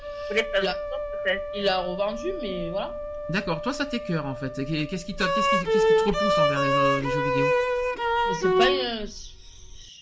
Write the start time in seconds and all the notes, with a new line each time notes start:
0.00 D5
5.18 C#5
5.65 A4
6.13 D5
6.55 C#5
7.03 B4
7.96 A#4
8.41 F#4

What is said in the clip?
Il a- il a revendu mais voilà. D'accord. Toi, ça t'écœure, en fait. Qu'est-ce qui qu'est-ce qui, qu'est-ce qui te repousse envers les jeux, les jeux vidéo? Mais c'est pas euh, c'est